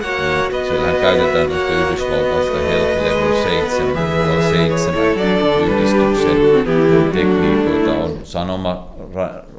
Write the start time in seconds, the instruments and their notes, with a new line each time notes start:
0.00 cello A#3, viola F#4, violin C#5 F#5
0.51 cello B3, violin B4 D#5
1.22 violin E5
1.48 cello A#3, violin C#5 F#5
1.98 cello B3, violin B4 D#5
2.47 cello A3
2.98 cello G#3, viola G#4
3.45 cello B3, viola A4
3.72 viola F#4
3.94 cello E3, viola G#4, violin E5
4.69 violin C#5
4.93 cello A3, viola E4, violin A4
5.15 cello F#3, viola D4, violin D5
5.41 cello D3
5.66 cello G3, violin B4
5.92 violin G4
6.15 cello D3, violin A4
6.41 violin F#4
6.53 viola C4
6.64 cello E3, viola B3, violin E4 G4
6.91 viola A3
7.01 viola G3
7.12 cello F#3, viola A3, violin D4 F#4
7.41 cello G3
7.65 cello A3, violin E4